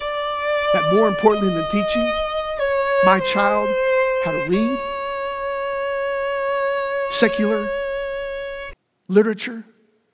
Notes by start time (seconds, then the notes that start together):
0.00 D5
1.30 D#5
2.59 C#5
3.19 C5
4.52 C#5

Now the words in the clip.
that more importantly than teaching my child how to read, secular literature,